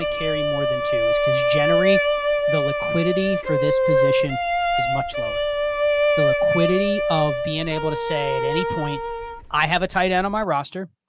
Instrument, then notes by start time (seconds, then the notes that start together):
violin
0.00 D5
3.44 C5
4.28 F5
5.13 D5
7.69 A#4